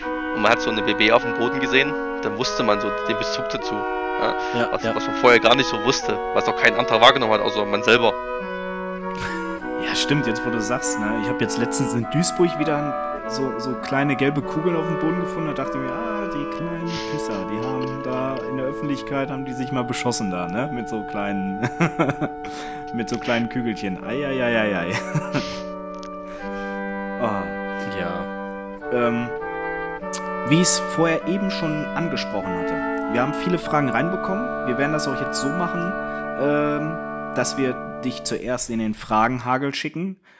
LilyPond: <<
  \new Staff \with { instrumentName = "flute" } { \time 4/4 \tempo 4 = 50 b'4 cis''4 dis''8 e''8 fis''4 | gis''4 fis''8 e''8 dis''4 cis''4 | b'2 e''8 d''8 cis''4 | d''2 cis''2 |
fis''1 | d''2 b'2 | a'4 d''4 e''2 | d''1 | }
  \new Staff \with { instrumentName = "oboe" } { \time 4/4 fis'2 b'4 ais'4 | e''8 dis''8 cis''4. b'4 ais'8 | fis'2 e'2 | a'4 b'4 a'2~ |
a'1~ | a'2 g'2 | fis'8 g'8 a'4 b'4 a'8 e'8 | fis'1 | }
  \new Staff \with { instrumentName = "clarinet" } { \time 4/4 dis'4 cis'4 gis'4 fis'4 | e'4 fis'2~ fis'8. e'16 | dis'4 d'8 cis'8 b4 a8 b8 | fis'4 e'2. |
d'1~ | d'1~ | d'2. cis'4 | a1 | }
  \new Staff \with { instrumentName = "bassoon" } { \time 4/4 b4 ais4 gis4 dis'4 | cis'8 b8 ais4 b4 fis4 | b,4 b8 a8 gis4 a8 gis8 | fis4 gis4 a4 a,4 |
d1 | fis2 g2 | d8 e8 fis4 g4 a4 | d1 | }
>>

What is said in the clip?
und man hat so eine BB auf dem Boden gesehen, dann wusste man so den Bezug dazu. Ja, Ja, was, ja. was man vorher gar nicht so wusste, was auch kein anderer wahrgenommen hat, außer man selber. Ja, stimmt, jetzt wo du sagst, ne? Ich habe jetzt letztens in Duisburg wieder so, so kleine gelbe Kugeln auf dem Boden gefunden. Da dachte ich mir, ah, die kleinen Pisser, die haben da in der Öffentlichkeit, haben die sich mal beschossen da, ne? Mit so kleinen, mit so kleinen Kügelchen. Eieieiei. oh. Ja. ähm, wie ich es vorher eben schon angesprochen hatte. Wir haben viele Fragen reinbekommen. Wir werden das auch jetzt so machen, ähm, dass wir dich zuerst in den Fragenhagel schicken,